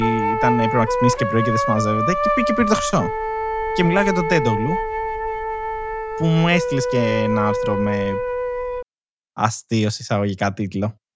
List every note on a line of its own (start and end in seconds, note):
0.00 0.86 A4
0.86 1.15 B4
1.16 1.75 C#5
1.75 2.93 D5
2.98 6.49 A4
6.49 8.83 B4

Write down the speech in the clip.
ήταν, έπρεπε να ξυπνήσει και πρωί και δεν συμμαζεύεται και πήγε και πήρε το χρυσό. Και μιλάω για τον Τέντογλου που μου έστειλες και ένα άρθρο με αστείο εισαγωγικά τίτλο.